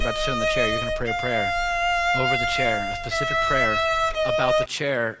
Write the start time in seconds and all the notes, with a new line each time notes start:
0.00 D#5
1.06 F5
3.10 E5
4.14 D#5